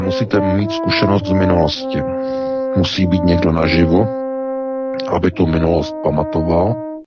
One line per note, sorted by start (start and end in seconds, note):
0.00 0.26 C4
0.30 0.59 D4
0.59 1.18 E4
1.19 1.73 D4
1.73 2.91 C4
2.95 3.51 D4
3.51 5.27 C4
5.32 7.05 D#4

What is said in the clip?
musíte mít zkušenost z minulosti. Musí být někdo naživu, aby tu minulost pamatoval,